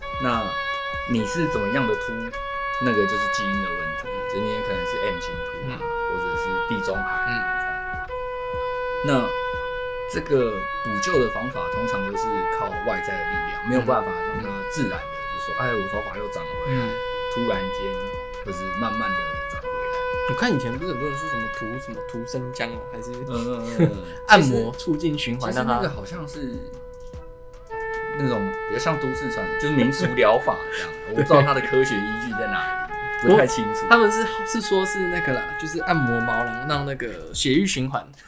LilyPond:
\new Staff \with { instrumentName = "oboe" } { \time 4/4 \tempo 4 = 52 cis''4 b'4 cis''4. b'8~ | b'4 ais'4 fis'4 b'4~ | b'4 cis''4 b'8 a'8 gis'4 | a'8 b'8 cis''4 b'2 |
cis''4 b'4 cis''4 b'4~ | b'1 | a'2. gis'4 | fis'8 gis'8 a'4 gis'4 fis'4 | }